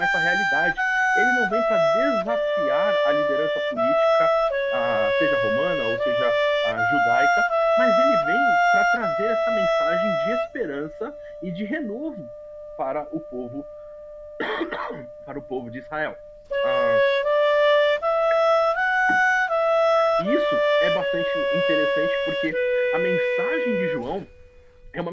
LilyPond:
\new Staff \with { instrumentName = "clarinet" } { \time 4/4 \tempo 4 = 80 g''4 fis''4 e''4 d''4~ | d''4 e''4 cis''2 | d''4 f''4 e''4 f''4 | e''2 d''2~ |
d''1~ | d''2 cis''4 d''4 | e''4 fis''4 e''4 d''4 | cis''2 b'2 | }